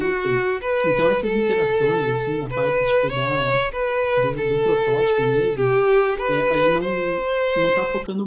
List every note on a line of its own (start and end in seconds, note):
0.00 0.60 F#4
0.61 1.23 B4
1.23 2.46 A4
2.50 3.09 B4
3.09 3.71 C#5
3.72 4.34 B4
4.37 5.57 A4
5.57 6.18 G4
6.18 6.80 B4
6.80 8.04 C5